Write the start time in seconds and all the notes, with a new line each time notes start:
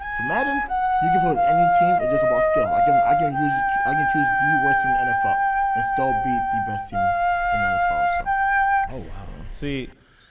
0.00 G#5
0.67 F#5
1.34 F5
1.99 D#5
2.65 F5
3.29 G5
6.91 F5
8.24 G5